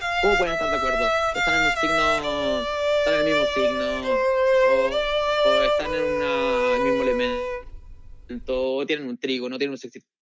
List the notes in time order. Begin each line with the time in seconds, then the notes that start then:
0.00 F5
0.46 E5
1.34 F5
1.75 E5
2.23 D5
4.03 C5
4.91 D5
5.84 B4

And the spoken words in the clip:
¿Cómo pueden estar de acuerdo? Que están en un signo, están en el mismo signo, o, están en una, el mismo elemento, o tienen un trigo, no tienen un,